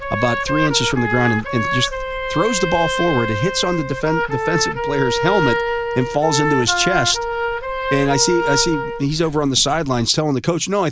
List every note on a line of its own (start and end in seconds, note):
0.00 0.47 C#5
0.47 0.69 C5
0.69 0.93 A#4
0.95 1.42 G#4
1.44 1.90 C#5
1.90 4.03 C5
4.03 4.27 A#4
4.29 4.75 A4
4.75 6.18 A#4
6.21 6.66 A4
6.66 7.13 F4
7.13 7.61 A#4
7.61 8.08 C5
8.08 9.04 A#4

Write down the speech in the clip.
about three inches from the ground, and, and just throws the ball forward. It hits on the defen- defensive player's helmet and falls into his chest. And I see I see he's over on the sidelines telling the coach, "No, I